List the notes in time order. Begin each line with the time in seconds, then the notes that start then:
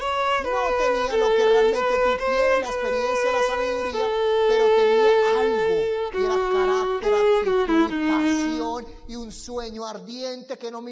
0.00 C#5
0.44 B4
1.10 A4
1.74 B4
2.19 C5
2.65 B4
3.92 A4
6.13 F#4
7.03 G#4
7.46 F#4
7.67 E4
7.89 D#4